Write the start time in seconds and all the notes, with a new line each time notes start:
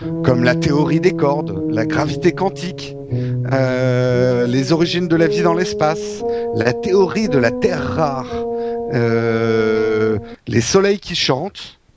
0.00 E3
1.52 D#3
2.05 C#3
3.10 B2
4.12 F#3
5.14 G#3
6.19 A#3
7.25 B3
8.29 A#3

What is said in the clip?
comme la théorie des cordes, la gravité quantique, euh, les origines de la vie dans l'espace, la théorie de la Terre rare, euh, les soleils qui chantent.